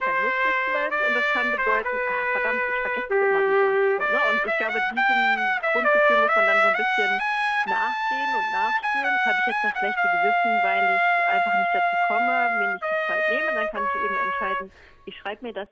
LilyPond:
\new Staff \with { instrumentName = "trumpet" } { \time 4/4 \tempo 4 = 131 c''2 d''4. c''8 | b'2~ b'8. g'4~ g'16~ | g'8. d''4 e''8 fis''8 g''4 fis''16~ | fis''16 e''8 d''4 e''4 fis''4 gis''16~ |
gis''8. a''2~ a''8 gis''8 fis''16~ | fis''8. gis''8 fis''8 f''2~ f''16~ | f''1 | dis''2 cis''2 | }